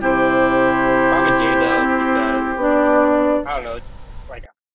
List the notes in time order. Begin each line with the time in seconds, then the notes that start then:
0.00 C3 E4 G4 C5
1.76 C4
2.55 B3 D4 D5